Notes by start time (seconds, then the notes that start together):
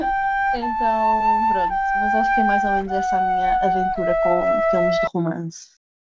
0.00 G5
0.61 A5
1.69 G5
2.86 F#5
3.95 E5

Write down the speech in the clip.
Então, pronto, mas acho que é mais ou menos essa a minha aventura com filmes de romance.